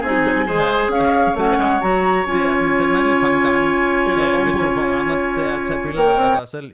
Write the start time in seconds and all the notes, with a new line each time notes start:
0.00 C4 D#4 G#4 G#5
0.46 G#3 G#4 C5
0.87 C#4 F5
0.94 C#5
1.34 A3 C#4 F#5
1.58 G#3
1.81 F#3 F#4 A#5
2.25 C#4 F4 G#5
5.92 A#3 A#4 G5
6.15 C4